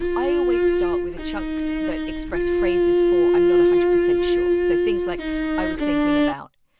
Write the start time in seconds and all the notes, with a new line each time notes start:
0.00 F4
1.17 D#4
2.31 F4
5.18 D#4
5.78 D4